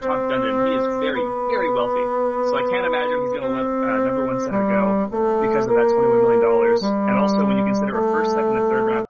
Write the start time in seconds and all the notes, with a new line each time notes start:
0.01 C4
1.13 B3
3.40 C4
4.50 G3
5.10 A3
5.67 A#3
6.80 G3
7.91 A3